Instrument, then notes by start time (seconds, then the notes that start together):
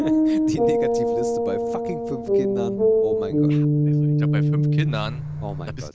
tuba
0.00 D#4
0.57 A#3
2.27 G3
2.78 A3
3.29 D3